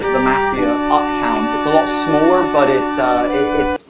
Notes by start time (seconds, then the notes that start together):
0.00 G3 G4 D5 A#5
0.55 D4 F#4 A5
3.25 B4 F#5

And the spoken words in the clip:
to the mafia uptown. It's a lot smaller, but it's uh it, it's